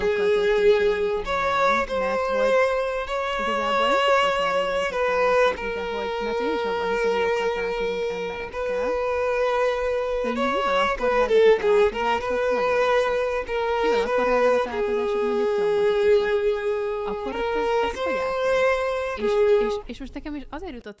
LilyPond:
\new Staff \with { instrumentName = "violin" } { \time 4/4 \tempo 4 = 97 gis'2 cis''4 c''4~ | c''4 cis''2. | b'4 ais'2.~ | ais'4.~ ais'16 b'2~ b'16~ |
b'8. cis''4 b'8 a'8 gis'8 ais'8 b'16~ | b'4.~ b'16 ais'4 b'4 gis'16~ | gis'1 | ais'4 c''2 gis'4 | }